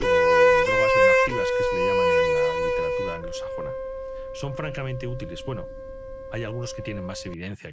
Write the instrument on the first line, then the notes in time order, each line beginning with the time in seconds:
violin
0.01 B4
0.64 C5
1.30 B4
3.21 C5